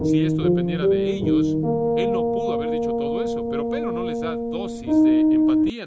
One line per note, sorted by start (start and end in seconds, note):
0.00 0.41 D#3
0.42 0.80 F3
0.80 1.21 G3
1.22 1.63 D#3
1.63 4.86 A#3
4.86 5.68 D#4